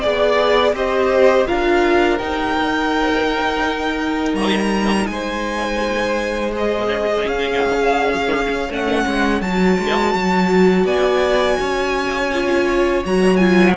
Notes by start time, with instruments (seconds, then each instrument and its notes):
0.00 cello B3, viola G#4, violin D5
0.73 cello C4, viola G4, violin C5 D#5
1.46 cello D4, viola F4, violin A#4 F5
2.18 cello D#4, viola D#4, violin G5
4.33 cello G3, violin A#5
5.06 cello G#3, violin C5 G#5
6.52 viola G#4, violin D#5
7.26 cello C#4, violin C#5 F5
8.69 cello A3, viola C#4, violin F#5
9.06 cello G#3
9.41 cello F#3, viola F#4, violin A5
9.79 cello G#3
10.14 cello F#3
10.84 cello B3, violin D5 G#5
11.59 cello C#4, violin C#5
12.32 viola F4
13.05 cello F#3, viola F#4, violin A#5
13.36 viola F4, violin G#5